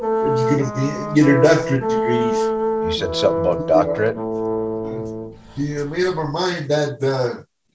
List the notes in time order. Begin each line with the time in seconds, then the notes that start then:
0.00 A3
0.59 G#3
1.18 E3
1.80 A3
2.96 E3
4.13 A2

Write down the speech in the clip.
She's gonna be get her doctorate degrees. You said something about doctorate. Yeah she made up her mind that uh,